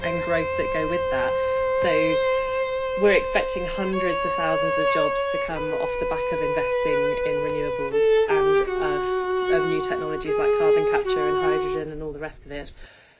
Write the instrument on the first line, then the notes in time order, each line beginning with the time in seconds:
violin
0.00 C5
3.92 C#5
5.54 B4
7.91 A4
8.28 G4
8.67 F#4
10.26 G#4
11.04 F#4